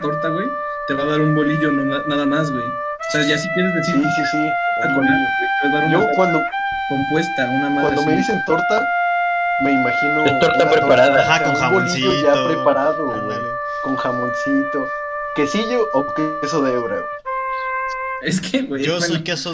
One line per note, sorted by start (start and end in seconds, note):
0.00 2.99 D5
2.99 3.99 E5
4.02 5.01 F5
5.01 5.99 G5
5.99 6.49 F5
6.51 8.49 G5
8.49 11.99 F5
12.00 17.25 D5
17.25 18.25 C5